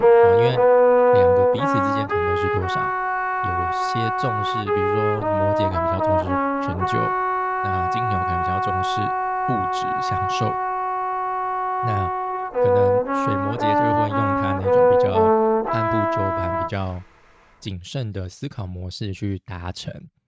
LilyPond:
\new Staff \with { instrumentName = "trombone" } { \time 4/4 \tempo 4 = 115 ais4 b2 cis'4 | gis'4 fis'2.~ | fis'4 gis'4 dis'4 e'8 dis'8 | cis'4 fis'2.~ |
fis'1~ | fis'1 | b4 cis'4 d'4 cis'4 | b4 a4 e'2 | }